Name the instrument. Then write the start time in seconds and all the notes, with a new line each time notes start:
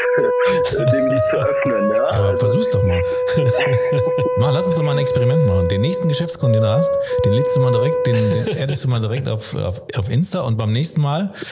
horn
0.00 B4
0.76 D#5
1.41 C#5
2.15 B4
6.39 C#5
7.07 B4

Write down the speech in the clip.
äh, dem die zu öffnen. Ja? aber Also, versuch's doch mal. mal. Lass uns doch mal ein Experiment machen. Den nächsten Geschäftskunden, den du hast, den lädst du mal direkt, den, den addest du mal direkt auf, auf, auf Insta und beim nächsten Mal,